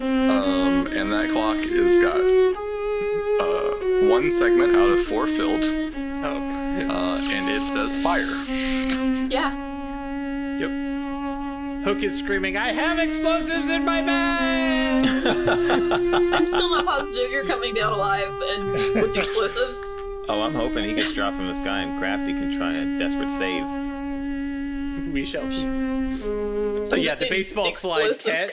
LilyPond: \new Staff \with { instrumentName = "viola" } { \time 4/4 \tempo 4 = 71 c'8 cis'8 dis'4 f'8 fis'8 gis'4~ | gis'8 fis'8 f'4 dis'4 cis'4~ | cis'2 c'4 cis'4~ | cis'2. dis'4 |
cis'4 c'4 f'2 | g'1 | dis'4 cis'2.~ | cis'2 c'4 gis4 | }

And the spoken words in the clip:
Um, and that clock is got uh one segment out of four filled, Oh, okay. uh, and it says fire. Yeah. Yep. Hook is screaming, I have explosives in my bag! I'm still not positive you're coming down alive and with explosives. oh, I'm hoping he gets dropped from the sky and Crafty can try a desperate save. we shall see. So I'm yeah, the seeing baseball slide explosives catch.